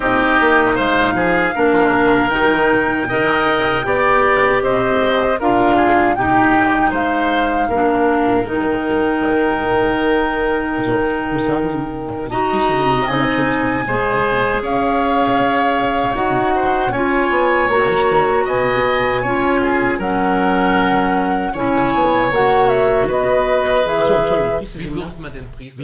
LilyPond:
<<
  \new Staff \with { instrumentName = "flute" } { \time 4/4 \tempo 4 = 78 dis''4 f''2 g''4~ | g''2 dis''4 f''4 | g''4 f''2 g''4~ | g''1 |
ais''4 gis''2 f''4~ | f''4 fis''4 gis''4 ais''4 | gis''2 fis''2 | gis''4 fis''8 e''8 dis''4 e''4 | }
  \new Staff \with { instrumentName = "oboe" } { \time 4/4 g'4 c''8 gis'8 ais'2 | dis''4 d''4 c''4 ais'8 gis'8 | g'4 c''4 ais'2~ | ais'1 |
dis''2 c''4 cis''4~ | cis''4. c''8 cis''2 | dis''4 cis''8 gis'8 ais'2 | cis''2 b'2 | }
  \new Staff \with { instrumentName = "clarinet" } { \time 4/4 dis'2 d'4 dis'4 | ais'4 g'2 f'4 | dis'2 d'4 dis'4~ | dis'1 |
fis'4 dis'4 gis'2~ | gis'4 fis'4 f'4 fis'4~ | fis'4 f'4 cis'2 | e'4 fis'2 gis'4 | }
  \new Staff \with { instrumentName = "bassoon" } { \time 4/4 c'8 ais8 gis8 f8 ais4 dis4 | dis'4 b4 c'4 d'4 | dis'4 gis4 ais4 dis4~ | dis1 |
dis'4 c'4 gis4 cis'4~ | cis'4 dis'4 cis'8 b8 ais4 | b4 cis'4 fis2 | cis'8 b8 ais4 b4 e4 | }
>>